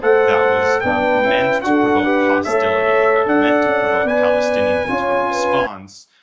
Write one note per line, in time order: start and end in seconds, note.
0.00 0.83 A3
0.00 0.82 A4
0.00 0.81 C5
0.00 0.80 F#5
0.80 1.24 B3
0.80 1.23 D4
0.80 1.64 B4
0.80 1.61 G5
1.23 1.63 C#4
1.23 1.62 E4
1.61 2.44 D4
1.61 2.03 F#4
1.61 2.02 A4
1.61 2.42 F#5
2.02 2.44 G4
2.02 2.43 B4
2.44 3.26 A3
2.44 4.07 A4
2.44 3.26 C#5
2.44 3.25 E5
3.26 3.65 D4
3.26 4.89 D5
3.26 4.07 F#5
3.65 4.04 C#4
4.04 4.85 B3
4.04 4.88 B4
4.04 5.67 G#5
4.88 5.67 C#4
4.88 5.67 F4
4.88 5.29 C#5
5.30 5.67 B4